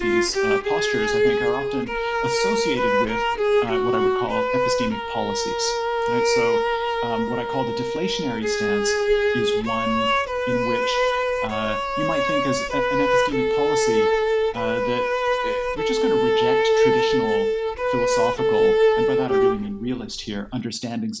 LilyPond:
\new Staff \with { instrumentName = "violin" } { \time 4/4 \tempo 4 = 98 f'8 g'8 gis'2 ais'4~ | ais'8 b'8 ais'8 gis'8 fis'4 b'4 | ais'1~ | ais'4.~ ais'16 gis'2 cis''16~ |
cis''8. b'2 cis''4~ cis''16~ | cis''8. b'4 a'2 b'16~ | b'4.~ b'16 a'2~ a'16~ | a'4 b'4 a'4. g'8 | }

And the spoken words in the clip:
these uh, postures, I think, are often associated with uh, what I would call epistemic policies. Right? So, um, what I call the deflationary stance is one in which uh, you might think as a, an epistemic policy uh, that uh, you're just going to reject traditional philosophical, and by that I really mean realist here, understandings